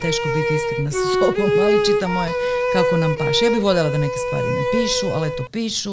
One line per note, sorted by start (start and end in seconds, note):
0.00 0.87 A#4
0.92 1.34 F#4
1.34 2.02 G#4
2.05 2.26 A#4
2.26 3.16 B4
3.16 3.62 A#4
3.65 5.47 B4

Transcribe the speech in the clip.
teško biti iskrena sa sobom, ali čitamo je kako nam paše. Ja bih voljela da neke stvari ne pišu, ali to pišu.